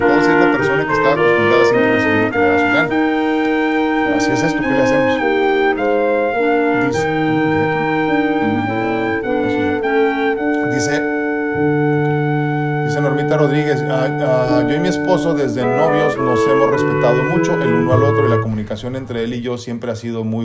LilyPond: <<
  \new Staff \with { instrumentName = "trumpet" } { \time 4/4 \tempo 4 = 104 ais'4. c''8 d''4 dis''4 | f''4 g''2. | gis''4 g''4 f''2 | g''1 |
fis''4 g''4 fis''2~ | fis''1~ | fis''2. e''8 d''8 | cis''4 b'2 cis''4 | }
  \new Staff \with { instrumentName = "horn" } { \time 4/4 f'4 g'8 a'8 ais'4. a'8 | ais'1 | c''4 g'4 c''4 ais'4~ | ais'2. a'4~ |
a'1~ | a'1~ | a'2. b'4 | a'2 gis'4 a'4 | }
  \new Staff \with { instrumentName = "clarinet" } { \time 4/4 d'4 dis'4 f'4 dis'4 | d'4 dis'2.~ | dis'2. d'4 | dis'2. e'4 |
d'4 cis'4 d'2~ | d'1~ | d'2. b4 | e'4 fis'4 e'2 | }
  \new Staff \with { instrumentName = "tuba" } { \time 4/4 ais4 dis4 ais4 c'4 | ais4 dis'2 d'4 | c'4 ais4 gis4 ais4 | dis2 d'4 cis'4 |
b4 a4 d'2 | d1~ | d4 d'2 gis4 | a4 d4 e4 a,4 | }
>>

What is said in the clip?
todo si es la persona que está acostumbrada a siempre recibir lo que le da su gana. Así es esto, ¿qué le hacemos? Dice, ¿dónde me quedé aquí? Diría, a esos ya. Dice, ok. dice Normita Rodríguez, "Ah, ah, yo y mi esposo desde novios nos hemos respetado mucho el uno al otro y la comunicación entre él y yo siempre ha sido muy